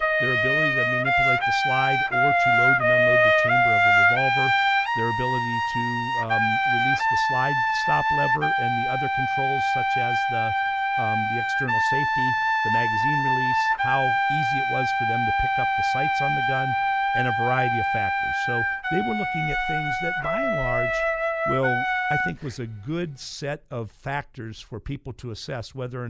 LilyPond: \new Staff \with { instrumentName = "trumpet" } { \time 4/4 \tempo 4 = 86 dis''4. f''8 g''4 f''4 | dis''4 f''4 g''4 ais''4~ | ais''4 g''4 a''2 | g''1~ |
g''8. a''2. g''16~ | g''1~ | g''2. fis''4~ | fis''4 e''2 fis''4 | }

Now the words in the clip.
their ability to manipulate the slide or to load and unload the chamber of a revolver, their ability to um, release the slide stop lever and the other controls such as the um, the external safety, the magazine release, how easy it was for them to pick up the sights on the gun, and a variety of factors. So they were looking at things that, by and large, will I think was a good set of factors for people to assess whether or